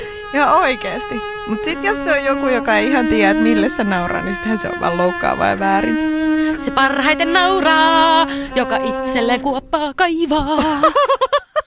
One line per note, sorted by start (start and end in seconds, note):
0.00 1.69 G#4
1.72 2.67 C#4
2.67 3.64 D#4
3.64 5.57 F4
5.58 6.55 D#4
6.55 8.49 C#4
8.50 9.47 C4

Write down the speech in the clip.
Ja oikeasti. Mutta sitten jos se on joku, joka ei ihan tiedä, että mille se nauraa, niin sittenhän se on vaan loukkaavaa ja väärin. Se parhaiten nauraa, joka itselleen kuoppaa kaivaa.